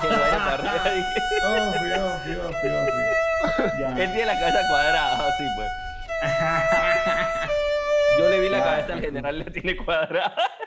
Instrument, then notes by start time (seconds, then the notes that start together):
violin
0.00 E5
0.36 F#5
2.52 E5
3.94 F#5
6.07 E5
7.47 D5